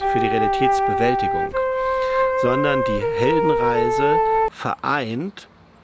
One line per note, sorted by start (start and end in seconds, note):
0.00 1.50 G4
1.52 3.00 C5
3.00 3.74 A#4
3.74 4.48 A4